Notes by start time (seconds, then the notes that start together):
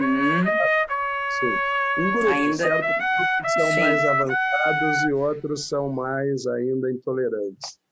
0.00 C#5
0.44 D#5
0.88 C#5
2.62 D#5
2.82 E5
3.00 F#5
3.43 E5
4.28 F#5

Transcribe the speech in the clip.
Uhum. Sim. Em grupos, ainda... certo? Grupos são Sim. mais avançados e outros são mais ainda intolerantes.